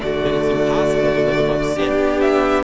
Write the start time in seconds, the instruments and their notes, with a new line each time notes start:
0.00 cello D3, viola A3, violin F#4 D5
1.75 cello B3, viola D4, violin G4
2.20 violin E5